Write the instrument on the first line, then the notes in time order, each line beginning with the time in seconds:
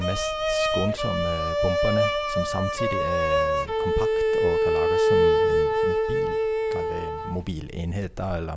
violin
0.00 D#5
0.97 D5
2.77 C#5
3.67 A4